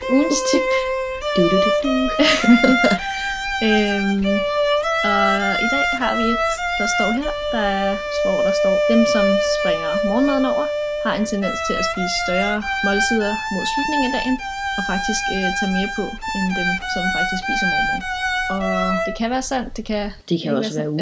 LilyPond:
\new Staff \with { instrumentName = "violin" } { \time 4/4 \tempo 4 = 100 c''2 d''4 dis''4 | f''4 g''2 d''4 | e''4 f''4 e''4 f''4 | d''1~ |
d''2. e''4 | f''4 g''4 a''2 | g''2. a''8 g''8 | fis''4 g''4 fis''4 e''4 | }